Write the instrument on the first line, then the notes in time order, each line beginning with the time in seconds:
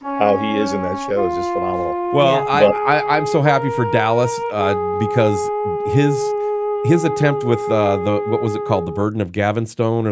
saxophone
0.01 C#4
1.13 F4
2.28 G#4
3.42 A#4
4.53 G#4